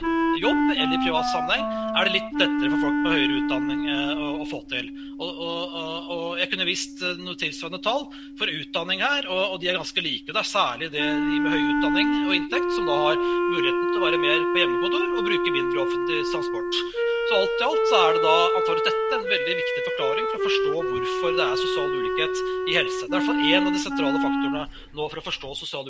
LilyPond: \new Staff \with { instrumentName = "clarinet" } { \time 4/4 \tempo 4 = 78 e'8 d'8 c'8 b8 a4 d'4~ | d'2 cis'2~ | cis'1~ | cis'2~ cis'16 d'4.~ d'16~ |
d'16 f'2.~ f'8.~ | f'2 ais'4 a'4~ | a'4 b'4 a'8 g'8 fis'4~ | fis'2 d'4 cis'4 | }